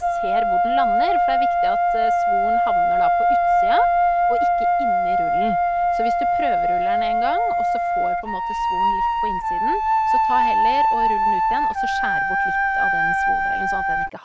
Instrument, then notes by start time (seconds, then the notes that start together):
flute
0.00 F5
8.24 A#5
9.41 A5
11.74 G5